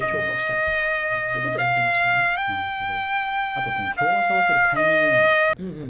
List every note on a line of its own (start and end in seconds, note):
0.00 1.58 D#5
1.58 2.36 F5
2.36 3.94 G5
3.97 4.75 F5
4.75 5.53 D#5